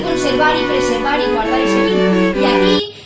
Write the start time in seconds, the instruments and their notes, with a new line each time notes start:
0.00 cello B2, viola D4, violin F#4 B4
0.94 cello B3
1.19 violin G#4
1.41 cello A3, viola E4, violin A4 C#5
1.63 cello G3
1.87 cello F#3, viola F#4, violin D5
2.10 viola E4, violin C#5
2.33 cello G3, viola D4, violin G4 B4
2.54 cello F#3